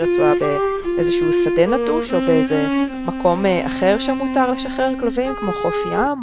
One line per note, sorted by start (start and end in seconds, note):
0.01 0.40 F4
0.40 0.81 G4
0.84 1.65 F4
1.65 2.06 A#3
2.08 2.48 C4
2.48 2.87 C#4
2.87 5.24 C4
5.25 6.07 G#4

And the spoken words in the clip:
רצועה באיזשהו שדה נטוש, או באיזה מקום אה, אחר שמותר לשחרר כלבים, כמו חוף ים,